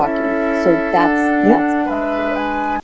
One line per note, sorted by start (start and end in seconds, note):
0.00 0.94 C#4
0.00 0.95 E4
0.00 1.85 A4
0.00 0.94 E5
0.94 1.88 D4
0.94 2.80 D4
0.94 1.88 F#5
1.85 2.80 G#3
1.85 2.79 B4
1.85 2.35 E5
2.35 2.80 G#5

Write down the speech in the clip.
talking so that's Yeah. that's probably it